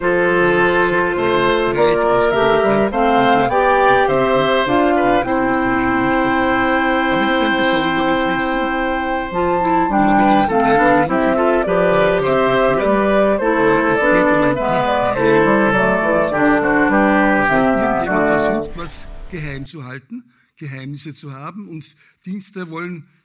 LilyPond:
<<
  \new Staff \with { instrumentName = "flute" } { \time 4/4 \tempo 4 = 103 c''2. d''4 | e''4 f''4 g''4 e''4 | f''4 g''2.~ | g''1 |
a''4 g''4 f''4 e''4 | d''4 e''4 d''4 c''4 | d''4 e''8 d''8 c''4 d''4~ | d''8 c''8 b'4 e''4 d''4 | }
  \new Staff \with { instrumentName = "oboe" } { \time 4/4 a'2 c''4 ais'4~ | ais'4 c''4 d''4 c''4~ | c''8 b'8 c''2.~ | c''1~ |
c''4. b'8 a'4 g'8 a'8 | b'4 c''4 b'4 a'4~ | a'4 b'4 a'2 | g'8 fis'8 g'2 fis'4 | }
  \new Staff \with { instrumentName = "clarinet" } { \time 4/4 f'1 | g'4 c'4 g'2 | f'4 e'2.~ | e'1 |
f'8 e'8 d'4 c'8 d'8 e'8 f'8 | g'2. e'4 | d'4 b4 e'4 a4 | d'2 c'8 b8 a4 | }
  \new Staff \with { instrumentName = "bassoon" } { \time 4/4 f2 a4 ais4 | a8 g8 a4 b4 c'4 | d'4 c'2.~ | c'1 |
f4 g4 a8 b8 c'4 | f4 c'4 g4 a4 | b4 gis4 a8 g8 fis8 e8 | d4 g4 c4 d4 | }
>>